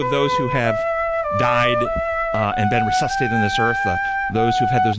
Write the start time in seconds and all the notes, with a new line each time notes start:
0.00 B4
0.62 E5
1.23 D5
1.84 E5
2.49 F#5
3.08 G5
4.32 F#5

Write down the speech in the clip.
of those who have died uh, and been resuscitated on this earth, uh, those who've had those